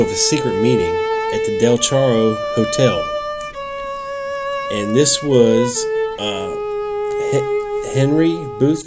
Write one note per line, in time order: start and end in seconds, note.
0.00 1.76 A4
1.76 3.53 D5
3.53 5.30 C#5
5.30 5.74 B4
5.74 6.18 A4
6.18 8.82 G#4